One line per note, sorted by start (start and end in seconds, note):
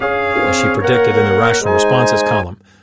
0.00 0.39 C#4
0.00 0.81 G#4
0.00 1.62 C#5
0.00 0.79 F5
0.41 0.81 C4
0.81 1.59 A#3
0.81 1.62 A#4
0.81 1.64 F#5
1.59 2.41 G#3
1.59 2.44 D#4
1.59 2.43 C5
1.59 2.44 G#5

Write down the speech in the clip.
As she predicted in the rational responses column,